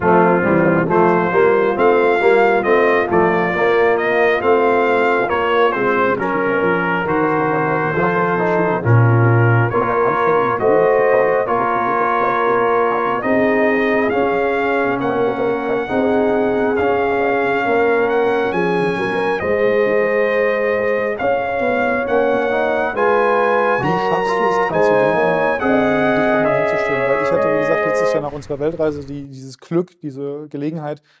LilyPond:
<<
  \new Staff \with { instrumentName = "trumpet" } { \time 4/4 \tempo 4 = 68 f'4 c''4 f''4 dis''8 d''8~ | d''8 dis''8 f''4 cis''8 c''8 ais'4 | c''2 ais'4 cis''4 | dis''4 cis''2 dis''4 |
f''4 fis''2 f''4~ | f''8 fis''8 gis''4 dis''2 | f''4 fis''4 gis''4 ais''4 | gis''4 fis''4 e''4 dis''4 | }
  \new Staff \with { instrumentName = "horn" } { \time 4/4 c'4 f'2.~ | f'2. ais'4~ | ais'4 a'4 f'4 ais'4 | c''4 ais'2 gis'4~ |
gis'4 ais'4 gis'2 | ais'4 gis'8 ais'8 c''2 | cis''2 b'4 ais'4 | c''8 cis''8 dis''4. cis''4 c''8 | }
  \new Staff \with { instrumentName = "trombone" } { \time 4/4 a8 g8 a8 ais8 c'8 ais8 c'8 a8 | ais4 c'4 ais8 c'8 cis'4 | fis'4 f'8 dis'8 cis'4 f'4 | fis'4 f'2 dis'4 |
cis'2 dis'4 cis'4~ | cis'2 gis'2~ | gis'4 cis'8 dis'8 f'4 fis'8 f'8 | dis'4 gis'2. | }
  \new Staff \with { instrumentName = "tuba" } { \time 4/4 f8 e8 f8 g8 a8 g8 a8 f8 | ais4 a4 ais8 gis8 fis8 f8 | dis4 f4 ais,4 ais4 | a4 ais2 c'4 |
cis'4 ais4 c'4 cis'4 | ais4 f8 fis8 gis2 | cis'8 b8 ais4 gis4 fis4 | gis8 ais8 c'4 cis'4 gis4 | }
>>